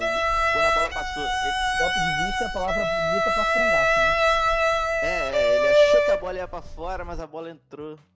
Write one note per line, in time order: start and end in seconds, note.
0.00 0.88 E5
0.91 2.67 F#5
2.67 5.31 E5
5.32 6.20 D5